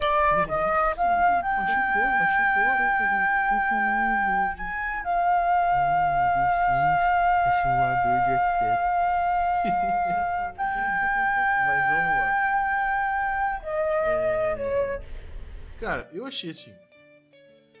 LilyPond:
\new Staff \with { instrumentName = "flute" } { \time 4/4 \tempo 4 = 128 d''4 dis''4 f''4 g''4~ | g''1~ | g''4.~ g''16 gis''4 f''4~ f''16~ | f''1~ |
f''1~ | f''2~ f''8 g''4.~ | g''1~ | g''4 dis''2 cis''4 | }